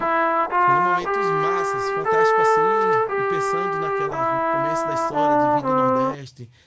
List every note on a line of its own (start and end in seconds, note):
0.00 0.49 E4
0.50 1.01 F4
1.05 2.04 G4
2.04 3.07 A4
3.08 4.10 G4
4.11 5.13 E4
5.13 5.62 D4
5.62 6.14 C4